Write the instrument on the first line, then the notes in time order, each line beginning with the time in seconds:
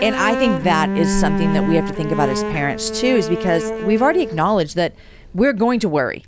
cello
0.00 C4
0.61 G3
1.94 G#3
2.56 A3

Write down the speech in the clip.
And I think that is something that we have to think about as parents too, is because we've already acknowledged that we're going to worry.